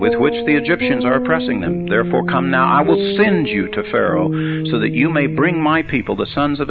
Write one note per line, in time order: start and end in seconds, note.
0.00 0.79 A#3
0.79 1.60 B3
1.64 2.83 F3
2.83 3.24 G3
3.25 4.05 G#3
4.05 5.67 D#3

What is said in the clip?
with which the Egyptians are oppressing them. Therefore come now, I will send you to Pharaoh, so that you may bring my people, the sons of